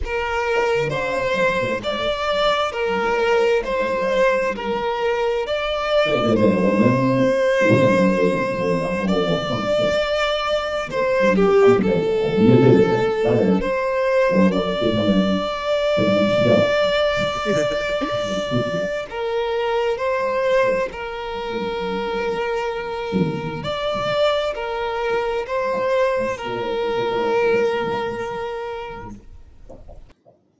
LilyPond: \new Staff \with { instrumentName = "violin" } { \time 4/4 \tempo 4 = 66 ais'4 c''4 d''4 ais'4 | c''4 ais'4 d''4 c''4~ | c''2 d''2 | c''8 g'8 a'2 c''4 |
d''1~ | d''4 ais'4 c''4 ais'4~ | ais'2 d''4 ais'4 | c''4 ais'2. | }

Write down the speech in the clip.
听说等一会儿还是五月的，还在幺九二继续有演出。对对对，我们五点钟有演出，然后我放弃了。对，就是他们在演，我们乐队的人，其他人我被他们被他们踢掉了，演 出局了。好好，谢谢朱老师，祝你们乐队演出成功。谢谢谢谢。好，感谢感谢朱老师的精彩分享，谢谢。